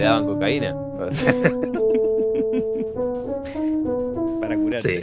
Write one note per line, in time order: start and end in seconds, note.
0.00 0.57 D4
0.57 1.16 C#4
1.20 1.76 B3
1.76 2.95 A3
2.95 3.25 B3
3.26 3.54 C#4
3.54 3.84 D#4
3.85 4.14 B3
4.15 4.45 E4
4.45 4.72 D#4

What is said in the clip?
daban cocaína. Para curarte.